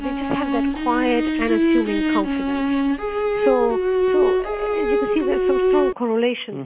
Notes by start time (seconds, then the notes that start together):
0.00 C#4
0.75 D#4
1.47 E4
1.87 D#4
2.24 C#4
2.98 G#4
3.69 F#4
4.44 G#4
5.20 F#4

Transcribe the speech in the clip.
they just have that quiet, unassuming confidence. So, so uh, as you can see, there's some strong correlation